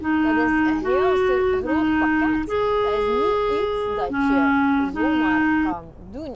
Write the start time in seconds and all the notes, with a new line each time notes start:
0.00 D#4
0.81 F#4
1.63 D#4
2.46 G#4
4.09 C#4
4.92 D#4